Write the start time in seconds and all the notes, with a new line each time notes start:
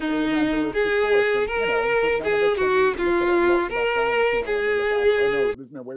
0.00 D#4
0.73 G#4
1.46 A#4
2.24 G#4
2.57 F#4
2.98 F4
3.69 A#4
4.45 G#4